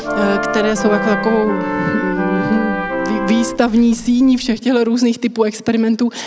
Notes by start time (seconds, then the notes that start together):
0.00 D3 A3 F4 D5
0.72 E3 G3 G4 C5
1.43 F#3 D4 A4
2.13 G3 G4 B4
2.87 C3 E4 C5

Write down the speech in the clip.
které jsou jako takovou mm, výstavní síní všech těchto různých typů experimentů.